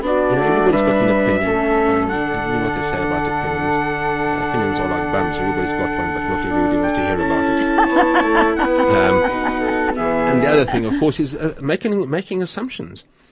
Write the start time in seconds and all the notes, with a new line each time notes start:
0.00 B3 D4 F#4 D5
0.39 A3
0.70 G3 B4 E5
1.40 A3 C#4 A4
2.08 D3 D4 F#5
6.48 D4
6.82 G5
7.16 C#4 E4 A5
7.84 B3 C#5
8.21 A3
8.55 B3 B4 F#5
9.28 B2 D#4
9.60 A4
9.93 E3 B3 G#4 E5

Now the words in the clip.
you know, everybody's got an opinion, um, and you know what they say about opinions. Uh, opinions are like bums. Everybody's got one, but not everybody wants to hear about it. um, and the other thing, of course, is uh, making making assumptions.